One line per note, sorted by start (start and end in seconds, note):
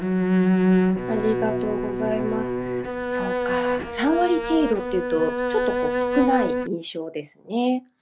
0.00 0.95 F#3
0.96 2.84 B2
2.84 3.80 B3
3.82 4.76 A#3
4.76 6.67 B3